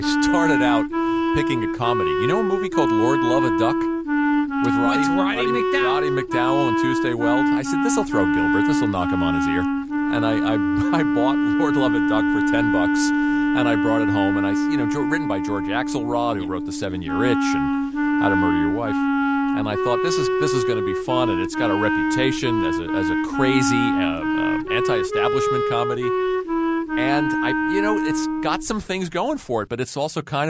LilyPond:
\new Staff \with { instrumentName = "clarinet" } { \time 4/4 \tempo 4 = 67 d'4 e'4 fis'4 e'4~ | e'8 d'8 cis'4 fis'4 e'4 | d'8 cis'8 d'4 cis'4 d'4~ | d'1~ |
d'2. cis'4 | d'4 cis'4 fis'4. e'8 | dis'4 e'8 dis'8 cis'4 dis'8 fis'8 | gis'4 fis'8 e'8 dis'2 | }